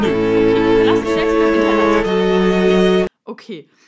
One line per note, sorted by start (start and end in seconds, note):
0.00 1.01 A2
0.00 1.05 C#4
0.00 1.04 E4
0.00 1.02 A4
1.01 1.52 A3
1.01 2.06 E4
1.01 3.07 A4
1.01 2.04 C#5
1.55 2.04 G#3
2.04 3.06 F#3
2.04 3.07 F#4
2.04 3.05 D#5